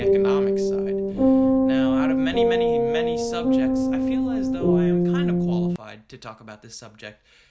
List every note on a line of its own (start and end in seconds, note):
0.00 1.15 G3
1.17 2.32 C4
2.33 3.44 A#3
3.44 4.59 C4
4.63 5.76 F3